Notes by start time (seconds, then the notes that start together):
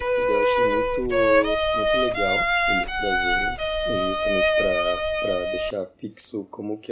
0.00 B4
1.10 C#5
1.44 D#5
2.14 F5
2.87 F#5
3.57 D#5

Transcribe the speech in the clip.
Isso daí eu achei muito, muito legal eles trazerem, justamente para deixar fixo como que